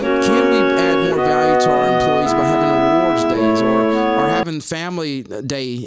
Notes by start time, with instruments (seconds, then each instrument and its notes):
0.00 double bass A#3, clarinet C#4 F#4 C#5
1.14 double bass B3, clarinet B3 D#5
2.24 double bass G#3, clarinet E4 E5
3.36 double bass A3, clarinet A3 C#5
3.92 clarinet B3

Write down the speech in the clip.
can we add more value to our mm. employees by having awards days or or having family day?